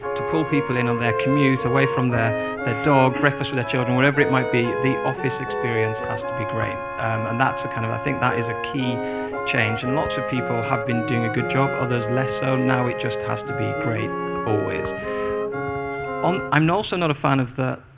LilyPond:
<<
  \new Staff \with { instrumentName = "trumpet" } { \time 4/4 \tempo 4 = 116 cis''2 c''4 cis''4 | dis''4 f''4 gis''2 | fis''4 gis''4 a''2 | gis''1~ |
gis''4 fis''4 f''4 dis''4 | f''4 fis''4 f''4 dis''4~ | dis''2 f''4 cis''4 | dis''2 f''2 | }
  \new Staff \with { instrumentName = "horn" } { \time 4/4 gis'4 ais'4 c''4 ais'4 | gis'2. cis''4 | b'2 a'8 b'8 cis''4~ | cis''1~ |
cis''4 gis'4. ais'8 c''4 | cis''4. c''8 cis''4 c''4~ | c''2 cis''4 gis'4 | ais'4 gis'2. | }
  \new Staff \with { instrumentName = "trombone" } { \time 4/4 f'1 | dis'4 cis'2 e'4 | dis'4 f'4 fis'2 | f'1~ |
f'4 dis'4 f'8 fis'8 gis'4~ | gis'4 fis'4 gis'2~ | gis'2. cis'4~ | cis'4 c'4 cis'4 c'4 | }
  \new Staff \with { instrumentName = "tuba" } { \time 4/4 cis'4 ais4 a4 ais4 | c'4 cis'2. | a4 gis4 fis8 gis8 a8 b8 | cis'1 |
ais4 c'4 cis'4 gis4 | f8 cis8 dis4 f8 fis8 gis4~ | gis2 cis8 dis8 f4 | g4 gis4 cis2 | }
>>